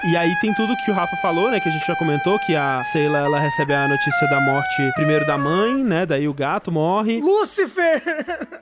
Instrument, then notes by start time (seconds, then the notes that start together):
trumpet
0.00 G#5
0.46 G5
2.78 G#5
3.24 A#5
3.67 G#5
4.10 F5
4.53 F#5
4.95 D#5
5.36 C#5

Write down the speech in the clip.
E aí tem tudo que o Rafa falou, né, que a gente já comentou, que a Seila, ela recebe a notícia da morte primeiro da mãe, né, daí o gato morre, Lúcifer!